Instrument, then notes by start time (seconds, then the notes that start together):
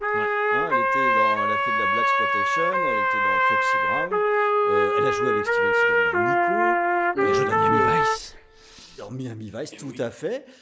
trumpet
0.00 G#4
0.70 C5
1.35 C#5
2.72 C5
4.11 G#4
5.45 A#4
6.13 F4
7.16 G4
7.50 A4